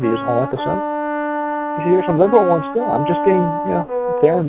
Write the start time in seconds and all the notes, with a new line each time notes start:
0.00 C#4
0.57 D4
2.22 C#4
2.78 D4
3.87 B3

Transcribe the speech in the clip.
views the whole episode you hear some liberal ones too. I'm just being, you know, fair and